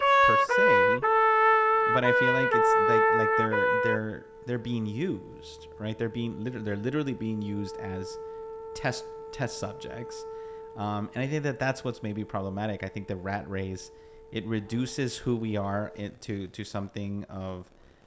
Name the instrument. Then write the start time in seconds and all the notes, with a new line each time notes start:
trumpet
0.00 C#5
0.49 B4
1.02 A4
2.02 B4
2.51 A4
3.51 B4
4.00 A4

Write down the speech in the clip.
per se but I feel like it's like like they're they're they're being used right? They're being liter- they're literally being used as test test subjects. Um, and I think that that's what's maybe problematic. I think the rat race it reduces who we are into to something of